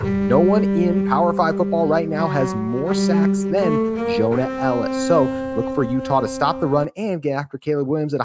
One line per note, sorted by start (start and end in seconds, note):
0.01 2.17 G3
2.17 2.89 F#3
2.90 3.61 G3
3.61 3.96 A3
3.96 4.32 A#3
4.34 6.85 C4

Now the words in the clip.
no one in Power Five football right now has more sacks than Jonah Elliss. So look for Utah to stop the run and get after Caleb Williams at a